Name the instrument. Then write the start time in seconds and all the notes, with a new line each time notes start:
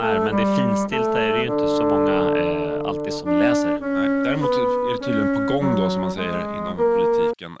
bassoon
0.00 A3
0.30 G3
0.90 A3
1.45 D3
3.24 D4
3.79 C#4
4.39 B3
4.99 C#4
5.60 F#3
6.15 G#3
6.76 A#3